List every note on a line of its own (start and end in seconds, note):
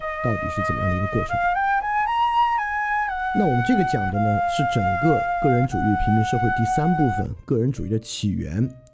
0.00 1.28 D#5
1.28 1.54 F5
1.54 1.80 G5
1.81 2.06 G#5
2.06 2.58 A#5
2.58 3.08 G#5
3.08 4.11 F#5
4.12 5.68 F5
5.69 7.24 F#5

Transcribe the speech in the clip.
到底是怎么样的一个过程。那我们这个讲的呢，是整个个人主义平民社会第三部分，个人主义的起源，